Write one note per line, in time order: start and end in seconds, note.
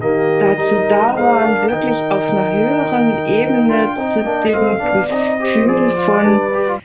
0.00 0.57 D#3
0.00 0.56 A#3
0.00 0.55 G4
0.00 1.13 D#5
0.55 1.13 G3
0.55 1.41 D#4
0.55 1.12 A#4
1.15 1.43 G#3
1.15 1.41 C5
1.15 1.68 F5
1.41 1.71 A#3
1.41 1.71 D4
1.41 3.95 A#4
1.68 3.41 D#3
1.68 3.68 D#4
1.68 4.51 G5
3.43 3.68 D#4
3.68 3.96 D4
3.68 3.96 F4
3.95 4.24 C4
3.95 4.24 D#4
3.95 4.80 D#5
4.24 4.52 A#3
4.24 4.51 D4
4.51 4.81 A3
4.51 4.78 C4
4.51 5.08 F5
4.78 5.09 B3
4.78 5.06 D4
4.78 5.39 D5
5.09 5.64 C4
5.09 5.39 D#4
5.09 5.67 D#5
5.39 5.66 G4
5.39 6.21 C5
5.64 6.20 F3
5.64 5.94 G#4
5.64 6.80 D5
5.95 6.22 F4
6.21 6.80 G3
6.21 6.50 D4
6.21 6.77 B4
6.53 6.67 G4
6.67 6.80 F4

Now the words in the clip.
dazu da waren, wirklich auf einer höheren Ebene zu dem Gefühl von